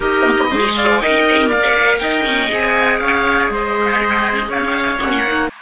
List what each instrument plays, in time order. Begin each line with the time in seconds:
0.00 cello D#4, clarinet G4, trumpet A#4, oboe D#5
0.50 cello G#3, clarinet G#4, trumpet C5
0.75 trumpet D5, oboe F5
1.00 cello D#4, clarinet A#4, trumpet D#5, oboe G5
1.48 cello A#3, trumpet D5, oboe F5
1.98 cello D#4, trumpet D#5, oboe G5
2.24 cello C#4
2.48 cello C4, clarinet G#4, oboe G#5
2.98 cello C#4, trumpet C#5, oboe F5
3.49 cello G#3, trumpet C5, oboe D#5
4.48 cello C#4, trumpet C#5, oboe F5
4.99 cello A#3, clarinet C#4, oboe F#5
5.26 clarinet D#4